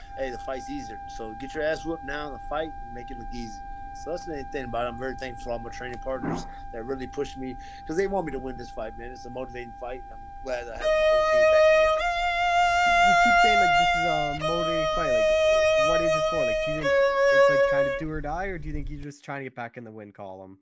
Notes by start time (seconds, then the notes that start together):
0.00 G5
10.81 D#5
11.99 F5
14.40 D#5
16.82 C#5